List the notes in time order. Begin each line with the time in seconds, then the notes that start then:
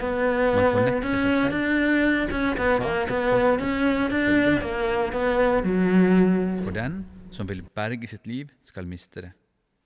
0.00 B3
1.02 C#4
1.51 D4
2.30 C#4
2.57 B3
2.81 A#3
3.09 B3
3.59 C#4
4.10 D4
4.61 A#3
5.12 B3
5.63 F#3